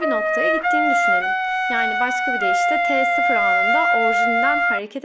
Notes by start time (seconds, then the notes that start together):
0.00 D#5
0.63 F5
1.21 F#5
2.40 F5